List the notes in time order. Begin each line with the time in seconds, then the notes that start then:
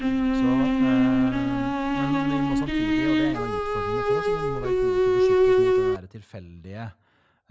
0.00 C4
1.32 C#4
2.67 D#4
3.34 G#4
4.64 F#4